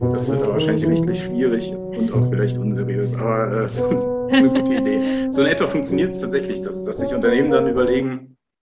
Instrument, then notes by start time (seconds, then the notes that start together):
tuba
0.00 B2
0.26 C#3
0.53 D#3
0.82 E3
1.05 F#3
2.13 B2
3.76 B3
4.29 C4
5.33 C#4
5.89 F#3
6.98 C#4
7.23 B3
7.48 A#3
7.75 B3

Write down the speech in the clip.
Das wird aber wahrscheinlich rechtlich schwierig und auch vielleicht unseriös. Aber äh, das ist eine gute Idee. So in etwa funktioniert es tatsächlich, dass, dass sich Unternehmen dann überlegen,